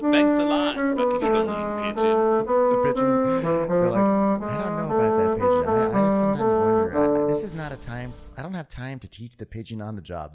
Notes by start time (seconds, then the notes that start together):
0.00 D4
0.74 C#4
0.95 B3
1.20 A3
1.45 G#3
1.94 A3
2.46 B3
2.94 C4
3.42 E3
3.68 F3
3.93 G3
4.39 G#3
4.87 A3
5.39 B3
5.65 A3
5.92 G3
6.37 A3
6.92 D3